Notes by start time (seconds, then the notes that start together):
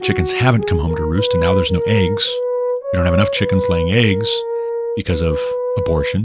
0.00 F#4
0.57 G#4
0.86 A#4
1.14 B4
1.67 A#4
2.25 B4
2.81 C#5
3.35 B4
3.90 A#4
5.06 B4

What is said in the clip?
chickens haven't come home to roost, and now there's no eggs. We don't have enough chickens laying eggs because of abortion,